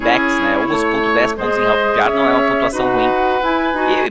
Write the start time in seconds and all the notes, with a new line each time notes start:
0.00 C#4 E4 G#4 C#5
0.68 A3 C#5
1.37 G#3 G#4 C5 D#5
2.03 C#4 C#5 E5
2.72 D#4 F#4 B4 F#5
3.41 E4 G#5
3.73 D#4 F#4